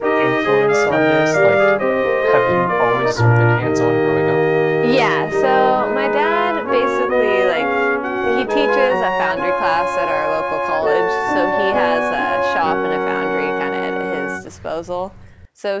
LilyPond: <<
  \new Staff \with { instrumentName = "trumpet" } { \time 4/4 \tempo 4 = 133 dis''4. f''8 g''4 f''4 | dis''2 d''4 ais'4 | dis''1~ | dis''8. b'2 cis''4 dis''16~ |
dis''8. f''4 fis''4 gis''4 ais''16~ | ais''8. gis''2.~ gis''16 | a''2 gis''2 | fis''1 | }
  \new Staff \with { instrumentName = "horn" } { \time 4/4 ais'4 c''8 d''8 dis''4 d''4 | c''2 ais'4 f'4 | g'2.~ g'8. ais'16~ | ais'8. gis'2 fis'4~ fis'16~ |
fis'8. gis'4 fis'4 b'4 cis''16~ | cis''1~ | cis''4 d''2 cis''4 | ais'1 | }
  \new Staff \with { instrumentName = "trombone" } { \time 4/4 g'4 gis'4 ais'4. gis'8 | g'4 f'4.~ f'16 dis'16 d'4 | ais2.~ ais8. dis'16~ | dis'4.~ dis'16 e'4 cis'4 b16~ |
b8. cis'2 dis'8 f'8 fis'16~ | fis'8. f'2.~ f'16 | fis'2. f'4 | cis'1 | }
  \new Staff \with { instrumentName = "tuba" } { \time 4/4 dis'4 gis4 dis4 g4 | c'8 ais8 a8 f8 ais4 ais,4 | dis2.~ dis8. g16~ | g8. gis2 ais4 b16~ |
b2~ b16 ais8 gis4 fis16~ | fis8. cis'2.~ cis'16 | a4 d'8 cis'8 b4 cis'4 | fis1 | }
>>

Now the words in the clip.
influence on this? Like, uh, have you always sort of been hands on growing up? Yeah, so my dad basically like he teaches a foundry class at our local college, so he has a shop and a foundry kind of at his disposal. So